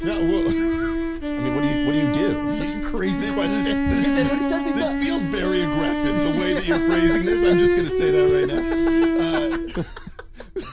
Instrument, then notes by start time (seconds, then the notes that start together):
viola
0.00 E4
1.20 D4
3.02 C#4
5.41 D4
6.66 E4
7.24 F4
7.88 F#4
8.49 E4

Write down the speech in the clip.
No, well, I mean, what do you what do you do? Such a crazy this, question. is- this, Because that's what he says. He this does. feels very aggressive. The way that you're phrasing this, I'm just going to say that right now. Uh,